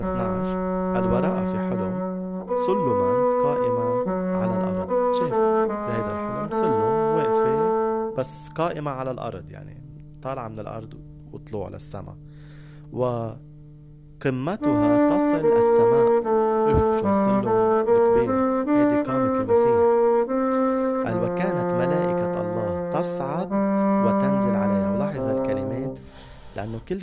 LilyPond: \new Staff \with { instrumentName = "bassoon" } { \time 4/4 \tempo 4 = 74 fis2. b4~ | b4 fis4 b8 a8 gis4 | a2 d2~ | d1~ |
d2 d'4 ais4 | a4 g8 a8 ais8 c'8 d'8 c'8 | ais4 c'4 f2~ | f4 g2 c4 | }